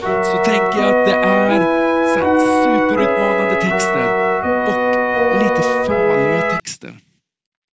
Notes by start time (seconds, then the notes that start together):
0.00 F#3 F#4 A#4 E5
0.75 B3 B4 D#5
1.48 E4 G#5
2.20 D#4 F#4 F#5
2.95 C#4 G#4 E5
3.69 F#3 F#4 A#4
4.42 B3 B4 D#5
5.14 A#3
5.87 G#3 G#4 E5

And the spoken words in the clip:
så tänker jag att det är så superutmanande texter och lite farliga texter.